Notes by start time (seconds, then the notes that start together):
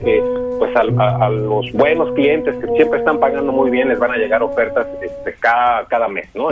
0.02 B3
0.88 B2
1.74 B3
2.65 A#3
3.53 B3
4.41 C#4